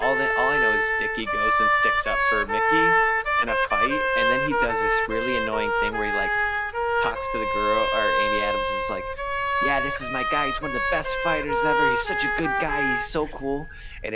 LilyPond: \new Staff \with { instrumentName = "oboe" } { \time 4/4 \tempo 4 = 147 a'2. d''4~ | d''4 cis''4 a'2 | d''8 c''8 d''8 c''4. ais'8 a'8~ | a'8 c''4 ais'4 gis'4.~ |
gis'8 ais'4 c''2~ c''8~ | c''2~ c''8 cis''4.~ | cis''8 dis''4. cis''4 c''4 | ais'4. gis'4 g'8 gis'4 | }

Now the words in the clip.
all that all I know is Dickie goes and sticks up for Micky in a fight, and then he does this really annoying thing where he like talks to the girl or Amy Adams is like, "Yeah, this is my guy. He's one of the best fighters ever. He's such a good guy. He's so cool." And